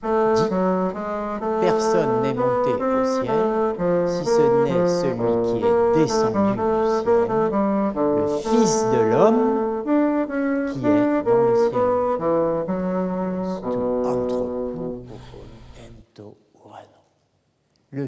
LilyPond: \new Staff \with { instrumentName = "bassoon" } { \time 4/4 \tempo 4 = 128 a4 fis4 gis4 a4~ | a4 b4 c'4 a4 | f4 ais4 f4 ais,4 | ais4 a8 g8 a4 ais8 a8 |
g4 d4 a2~ | a4 d'4 cis'4 d'4 | ais4 b4 e4 fis4~ | fis4 b,2. | }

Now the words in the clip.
dit Personne n'est monté au ciel si ce n'est celui qui est descendu du ciel, le Fils de l'homme qui est dans le ciel le